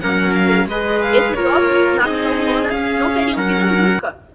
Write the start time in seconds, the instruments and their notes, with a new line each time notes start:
0.00 cello F#3, viola C#4, trumpet A#4, violin F#5
0.34 violin F5
0.66 cello G#3, viola G#4, trumpet B4, violin D#5
1.02 violin F5
1.33 cello A#3, viola F4, trumpet A#4, violin C#5
2.00 cello C4, viola D#4, trumpet G#4, violin D#5
2.68 viola C#4, cello C#4, violin F5
3.36 cello F#3, trumpet A#4, violin F#5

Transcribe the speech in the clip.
na mão de Deus. Esses ossos, na visão humana, não teriam vida nunca.